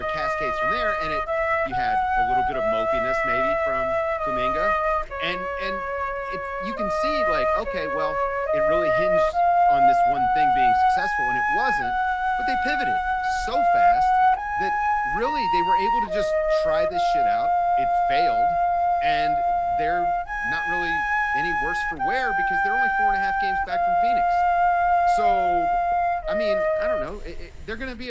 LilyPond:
\new Staff \with { instrumentName = "flute" } { \time 4/4 \tempo 4 = 71 dis''4. e''8 fis''4 e''4~ | e''4 dis''4 cis''2 | dis''4 cis''4 dis''4 f''4 | fis''4 gis''4 fis''2 |
f''8 fis''8 gis''4 ais''4 dis''4 | f''1 | gis''2 g''2 | f''2. dis''4 | }